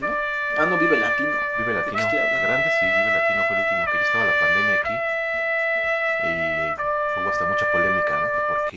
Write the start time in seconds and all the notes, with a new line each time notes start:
0.01 D5
1.94 E5
3.86 D5
4.83 E5
6.77 D5